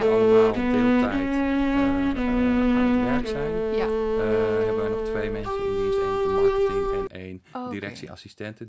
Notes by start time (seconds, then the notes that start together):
0.00 A3
0.55 B3
1.11 C#4
2.15 B3
3.24 A3
5.44 G4